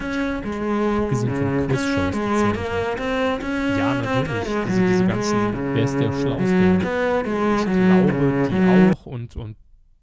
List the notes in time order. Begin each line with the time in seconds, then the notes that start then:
0.00 C#4
0.44 G#3
1.26 C#3
1.73 C#4
2.13 G#3
2.55 A#3
2.97 C4
3.41 C#4
4.03 C4
4.26 A#3
4.46 G#3
4.68 F#3
5.13 G#3
5.53 C#3
6.38 F#3
6.83 B3
7.24 G#3
7.66 F#3
8.11 C#3
8.50 F#3